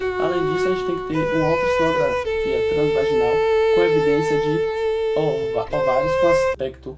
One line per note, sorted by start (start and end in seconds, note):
0.00 1.13 F#4
1.13 2.24 B4
2.24 5.67 A4
5.71 6.55 C5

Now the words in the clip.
Além disso, a gente tem que ter uma ultrassonografia transvaginal com evidência de ovários com aspecto